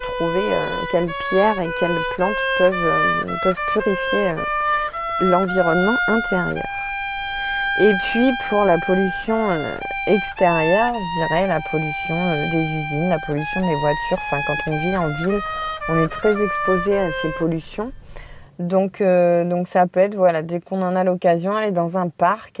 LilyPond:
\new Staff \with { instrumentName = "oboe" } { \time 4/4 \tempo 4 = 110 b'2 cis''4 b'4 | c''4 d''4 e''8 d''8 c''4 | d''4 e''4 f''2 | g''1~ |
g''4 f''4 g''4 a''4 | ais''4 g''2.~ | g''8 gis''8 ais''4 gis''4 g''8 f''8 | dis''4 d''8 dis''16 f''16 d''4 c''4 | }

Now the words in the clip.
trouver euh, quelles pierres et quelles plantes peuvent, euh, purifier l'environnement intérieur. Et puis pour la pollution extérieure, je dirais la pollution des usines, la pollution des voitures. Enfin, quand on vit en ville, on est très exposé à ces pollutions. Donc, donc ça peut être, voilà, dès qu'on en a l'occasion, aller dans un parc,